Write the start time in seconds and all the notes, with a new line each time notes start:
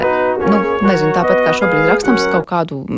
0.00 B3 D#4 F#4 B4
0.39 A#3 C#4 C#5
0.60 G#4
0.80 F#3 F#4 A#4
1.21 B3 B4 D#5
1.60 G#3 G#4 F5
2.02 F#3 C#4 A#4 F#5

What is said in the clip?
nu, nezinu, tāpat kā šobrīd rakstams kaut kādu